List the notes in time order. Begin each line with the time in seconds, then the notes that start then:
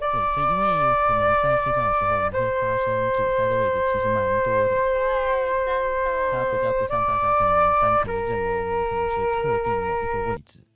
0.00 D5
2.32 C5
6.89 D5
8.07 A#4